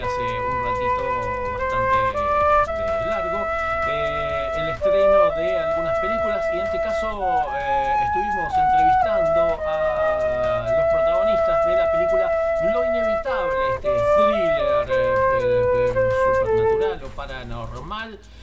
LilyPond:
\new Staff \with { instrumentName = "flute" } { \time 4/4 \tempo 4 = 113 b'2. c''4 | d''4 e''2.~ | e''4 d''4 e''2~ | e''4. fis''8 gis''2 |
fis''4 e''4 dis''2 | e''1~ | e''4 c''4 d''4 e''8 d''8 | c''4 b'4 c''4 a'4 | }